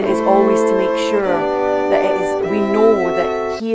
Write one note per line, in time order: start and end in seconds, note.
0.00 1.21 A3
0.00 1.20 E4
0.00 1.21 A4
0.00 1.22 C5
1.21 2.41 B3
1.21 2.41 D4
1.21 3.00 G4
1.21 2.42 D5
2.42 3.60 C4
2.42 2.98 E4
2.42 3.60 E5
2.98 3.58 F#4
2.98 3.60 A4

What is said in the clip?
is always to make sure that it is, we know that He